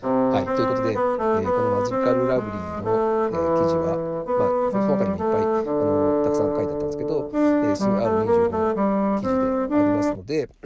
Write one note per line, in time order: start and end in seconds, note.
0.02 0.45 C3
0.45 0.93 C4
0.94 1.17 B3
1.17 1.41 A3
1.43 1.89 B3
1.89 2.35 C4
2.35 2.83 G#3
2.84 3.30 A3
3.30 4.25 E3
4.25 4.71 B3
4.71 5.17 G3
5.17 5.63 A3
5.63 7.29 D3
7.32 7.78 D4
7.78 8.02 G3
8.02 8.25 A3
8.25 8.49 A#3
8.51 8.74 A3
8.75 9.22 G3
9.22 9.68 C4
9.68 10.15 D4